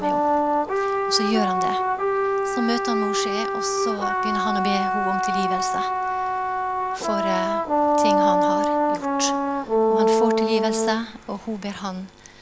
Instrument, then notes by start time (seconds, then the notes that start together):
trombone
0.00 D4
0.69 G4
1.33 F#4
1.98 G4
4.00 F#4
7.02 E4
7.67 D4
8.99 C#4
9.65 A3